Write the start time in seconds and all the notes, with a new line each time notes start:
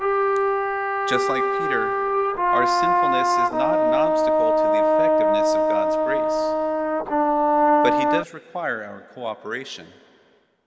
0.00 G4
2.36 F4
3.51 D#4
7.09 D4